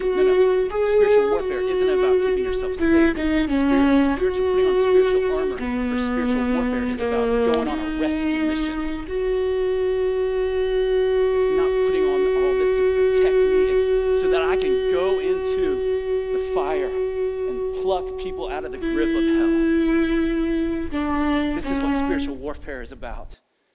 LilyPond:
\new Staff \with { instrumentName = "viola" } { \time 4/4 \tempo 4 = 86 fis'4 gis'4 fis'2 | e'8 dis'8 cis'4 fis'2 | b2 ais4 dis'4~ | dis'4 fis'2.~ |
fis'1~ | fis'1~ | fis'2. e'4~ | e'2 d'4 cis'4 | }